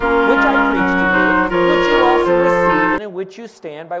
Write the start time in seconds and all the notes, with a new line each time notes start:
0.00 A#3 C#4 F4 A#4
0.35 G#3
0.74 F#3 F#4
1.10 D#4 C5
1.48 F3 F4 A#4 C#5
1.88 D#3
2.24 F3 A4 C5
2.65 D#4